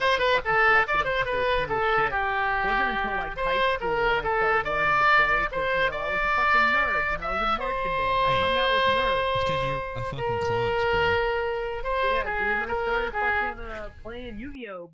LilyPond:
\new Staff \with { instrumentName = "oboe" } { \time 4/4 \tempo 4 = 142 c''8 b'8 a'4 d''8 c''8 b'4 | a'4 g'2. | c''4 ais'4 a'4 d''4~ | d''4 c''4 d''2~ |
d''4 e''4 c''2~ | c''1 | ais'1 | c''4 gis'4 ais'4 gis'4 | }